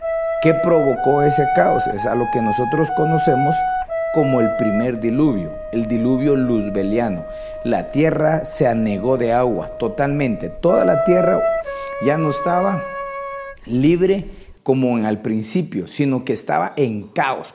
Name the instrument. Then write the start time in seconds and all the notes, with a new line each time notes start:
flute
0.00 E5
0.95 F#5
1.96 G#5
2.87 F#5
3.88 E5
4.83 D#5
10.67 E5
11.64 C#5